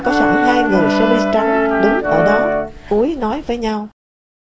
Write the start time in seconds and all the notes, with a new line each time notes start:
0.00 D3 D4 F#4 F#5
0.69 G3 B4 E5
1.35 A3 C#4 A4
1.69 G4
2.00 D3 A3 F#4 D5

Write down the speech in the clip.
có sẵn hai người sơ mi trắng đứng ở đó, cúi nói với nhau.